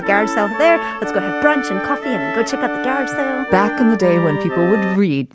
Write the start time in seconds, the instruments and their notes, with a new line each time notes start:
0.00 bassoon C#4, clarinet E4 A5, trumpet A4
0.48 bassoon A3, clarinet A4, trumpet C#5
1.02 bassoon D4, trumpet D5, clarinet F#5
1.74 clarinet G5
2.01 bassoon C#4, trumpet E5, clarinet A5
2.48 bassoon D4, trumpet D5, clarinet F#5
3.47 bassoon A#3, clarinet D4 G5
3.75 bassoon A3
3.98 bassoon G3, clarinet G4 A#5
4.47 bassoon C4, trumpet D#5, clarinet A5